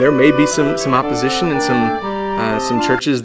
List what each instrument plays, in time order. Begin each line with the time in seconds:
0.00 bassoon B3, clarinet F#4, oboe B4, flute D5
0.50 bassoon E3, clarinet G4, flute E5
0.79 oboe C#5
0.99 bassoon D4, clarinet A4, oboe D5, flute F#5
1.24 bassoon C4
1.49 bassoon A#3, clarinet D4, flute G5
1.76 bassoon A3
2.01 bassoon G3, clarinet G4, flute A#5
2.49 bassoon C4, oboe D#5, flute A5
2.73 bassoon D4, clarinet F4, oboe F5